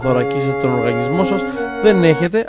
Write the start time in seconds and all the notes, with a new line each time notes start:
0.00 C#3 C#4 G#4 F5
0.77 C#4
1.18 C4
1.53 A#3 A#4 F#5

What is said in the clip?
θωρακίσετε τον οργανισμό σας, δεν έχετε